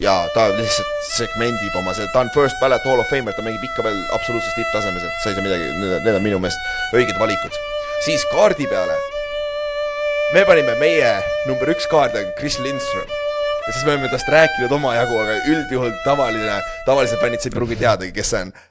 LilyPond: \new Staff \with { instrumentName = "violin" } { \time 4/4 \tempo 4 = 110 d''2 e''2 | fis''2 e''2~ | e''2.~ e''8. fis''16~ | fis''8. e''4 d''2 cis''16~ |
cis''8. d''2.~ d''16~ | d''2. cis''4 | d''4 e''8 f''8 g''4 fis''4~ | fis''4 e''2 d''4 | }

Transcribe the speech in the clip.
ja ta lihtsalt segmendib oma seda, ta on first ballot hall of famer, ta mängib ikka veel absoluutses tipptasemes, et sa ei saa midagi, need on minu meelest õiged valikud. siis kaardi peale, me panime meie number üks kaard on Chris Lindström ja siis me oleme tast rääkinud omajagu, aga üldjuhul tavaline, tavalised fännid ei pruugi teadagi, kes see on.